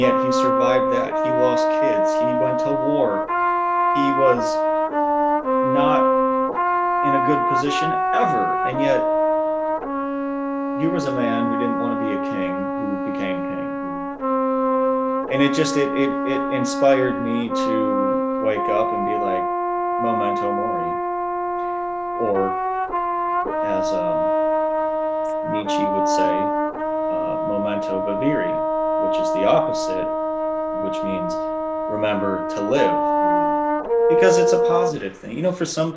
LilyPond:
\new Staff \with { instrumentName = "trombone" } { \time 4/4 \tempo 4 = 55 c'4 dis'2 f'4 | dis'8 d'8 c'4 f'4 fis'4 | dis'4 cis'2.~ | cis'4 c'4 cis'2 |
c'4 f'2.~ | f'8 fis'8 f'8 dis'2 d'8~ | d'8 dis'2.~ dis'8~ | dis'2 d'4 ais4 | }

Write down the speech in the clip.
yet he survived that. He lost kids, he went to war, he was not in a good position ever, and yet here was a man who didn't want to be a king who became king. Mhm. and it just it it it inspired me to wake up and be like memento mori. Or as um nietzsche would say uh memento vivere which is the opposite which means remember to live. Mm. because it's a positive thing. You know for some